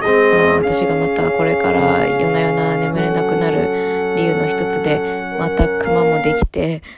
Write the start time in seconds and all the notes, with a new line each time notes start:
0.00 G#3 C4 G#4 D#5
0.61 C#4 F5
1.78 C#3
2.93 F#3 A4 F#5
5.31 A#4
5.84 A#3 F5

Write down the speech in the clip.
まあ、私がまたこれから夜な夜な眠れなくなる理由の一つで、また熊もできて、